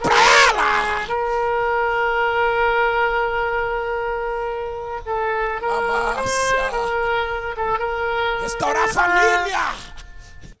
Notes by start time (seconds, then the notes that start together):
0.00 A#4
0.53 G#4
1.08 A#4
5.05 A4
5.61 A#4
6.15 C5
6.71 A#4
7.56 A4
7.79 A#4
8.65 A4
8.94 F4